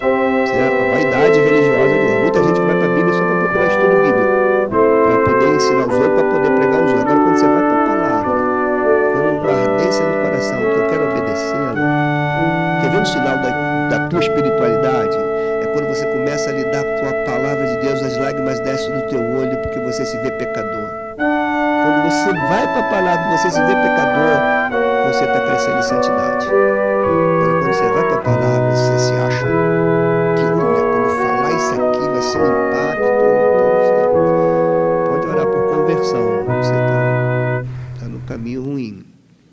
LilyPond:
<<
  \new Staff \with { instrumentName = "trumpet" } { \time 4/4 \tempo 4 = 51 e''2 d''2 | c''4 b'4 a'4 d''4 | e''2 fis''2 | e''1~ |
e''2 fis''4 a''4 | g''4 fis''4 d''4 cis''4 | b'2 cis''4 dis''4~ | dis''4 cis''2 b'4 | }
  \new Staff \with { instrumentName = "horn" } { \time 4/4 g'4 a'2 g'8 fis'8 | e'8 fis'8 g'4 fis'8 e'8 fis'4 | b'4 a'2.~ | a'1~ |
a'1 | d''4 cis''4. b'4 ais'8 | fis'4 gis'4. fis'4. | gis'2 fis'2 | }
  \new Staff \with { instrumentName = "trombone" } { \time 4/4 c'2. b4 | c'4 d'2.~ | d'4 cis'4 d'2 | cis'1~ |
cis'2 d'4 e'4 | d'8 e'8 fis'4. g'4 fis'16 e'16 | dis'4 e'4. fis'16 e'16 dis'8 cis'8 | b2 ais4 dis'4 | }
  \new Staff \with { instrumentName = "tuba" } { \time 4/4 c'8 b8 a8 g8 f4 g4 | a4 b8 c'8 d'4 b8 a8 | g4 a4 d8 e8 fis8 d8 | a1~ |
a2 d'4 cis'4 | b4 ais4 b8 g8 e8 fis8 | b,4 e4 ais4 b8 ais8 | gis8 fis8 e4 fis4 b,4 | }
>>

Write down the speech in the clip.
É a vaidade religiosa de hoje. Muita gente que vai para a Bíblia só para procurar estudo bíblico, para poder ensinar os outros, para poder pregar os outros. Agora, quando você vai para a palavra, com uma ardência no coração, que eu quero obedecê-la, quer ver um sinal da, da, tua espiritualidade? É quando você começa a lidar com a palavra de Deus, as lágrimas descem do teu olho, porque você se vê pecador. Quando você vai para a palavra você se vê pecador, você está crescendo em santidade. Agora, quando você vai para a palavra e você se acha que, olha, quando falar isso aqui vai ser um impacto. Então você pode orar por conversão, que você está tá caminho ruim.